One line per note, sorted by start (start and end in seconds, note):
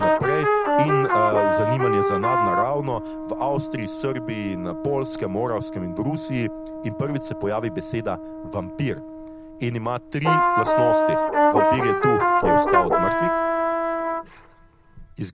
0.00 0.21 D#4
0.22 0.43 G4
0.43 0.65 G#4
0.65 0.87 D4
0.87 1.09 G4
1.09 1.32 F4
1.35 1.78 D#4
1.78 2.22 G4
2.22 2.67 F4
2.67 10.22 D#4
10.25 10.66 F4
10.66 11.32 D#4
11.33 11.55 D4
11.57 11.79 D#4
11.80 12.01 G4
12.01 12.20 G#4
12.20 12.43 F4
12.45 12.66 D4
12.66 12.73 G4
12.73 12.84 F4
12.91 14.24 E4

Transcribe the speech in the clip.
naprej, in uh, zanimanje za nadnaravno v Avstriji, Srbiji, na Polskem, Moravskem in v Rusiji. In prvič se pojavi beseda vampir. In ima tri lastnosti. Vampir je duh, ki je vstal od mrtvih, iz